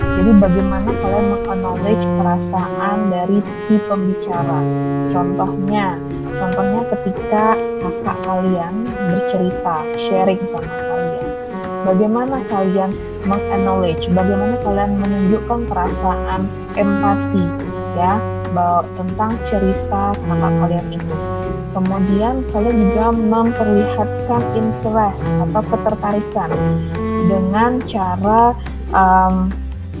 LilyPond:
\new Staff \with { instrumentName = "double bass" } { \time 4/4 \tempo 4 = 69 cis'8 c'8 ais4 f4 fis4 | gis4 cis2~ cis16 b8.~ | b16 ais4 fis4 b4 ais8.~ | ais16 b4 fis4 gis4 ais8.~ |
ais16 b4 gis4 fis4 cis'8.~ | cis'16 fis2 b4 e8.~ | e16 fis4 gis8. ais4 b4 | b,4 e8 fis8 gis8 e8 a4 | }